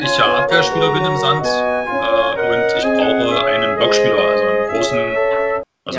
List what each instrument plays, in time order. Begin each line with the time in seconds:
0.00 tuba C#4, trombone F4, horn C#5, trumpet G#5
0.25 tuba B3
0.47 tuba A#3, trombone F#4, trumpet A#5
0.69 tuba G#3, horn B4
0.91 tuba F#3, horn C#5
1.15 horn A#4
1.38 tuba B3, horn D#5, trumpet G#5
1.85 tuba C#4, trombone F4, horn C#5
2.34 trombone A#4, horn D#5, trumpet F#5
2.81 tuba C4, trombone G#4, trumpet G#5
3.02 trumpet F#5
3.29 tuba C#4, horn C#5, trumpet E5
3.74 tuba G#3, horn C5, trumpet D#5
4.67 tuba C#4, horn C#5, trumpet E5
5.14 trombone A4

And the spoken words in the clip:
ich ja Abwehrspieler bin im Sand äh, und ich brauche einen Blockspieler, also einen großen, also